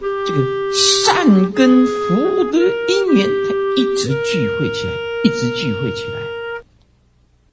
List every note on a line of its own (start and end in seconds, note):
0.01 1.52 G4
1.52 2.53 G#4
2.56 3.06 A#4
3.06 4.07 G4
4.07 6.61 A#4